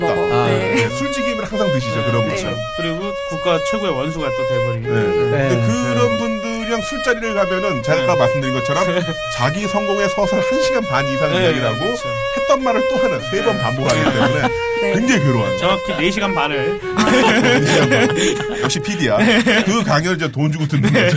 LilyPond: \new Staff \with { instrumentName = "violin" } { \time 4/4 \tempo 4 = 100 gis'4 ais'8 cis''4 c''8 cis''4 | dis''4 cis''2 c''4 | gis'4 cis''2 dis''4 | cis''4 c''4 cis''4 dis''4 |
cis''4 c''4 cis''4 dis''4 | cis''4 c''4 dis''4 cis''8 c''8 | ais'4 c''2 ais'8 gis'8 | fis'4 gis'2. | }